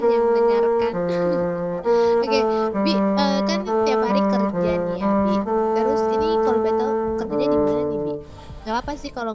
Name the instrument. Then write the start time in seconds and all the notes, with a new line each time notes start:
bassoon
0.00 A#3
0.92 F3
1.83 A#3
2.25 A3
2.73 G3
3.65 A3
4.07 G3
4.52 F3
4.99 G3
5.45 A3
7.28 D3